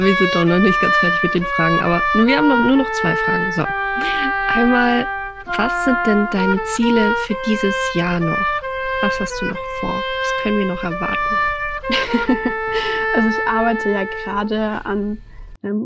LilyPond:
\new Staff \with { instrumentName = "oboe" } { \time 4/4 \tempo 4 = 132 cis''4 d''2 cis''4 | d''4 ais'4 a'2 | g'1 | f'2 ais'8 a'8 ais'4 |
c''2 d''4 c''4~ | c''8 b'8 c''2. | d''2 c''8 ais'8 a'4~ | a'1 | }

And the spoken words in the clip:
wir sind doch noch nicht ganz fertig mit den Fragen, aber wir haben noch nur noch zwei Fragen. So. Einmal, was sind denn deine Ziele für dieses Jahr noch? Was hast du noch vor? Was können wir noch erwarten? also ich arbeite ja gerade an einem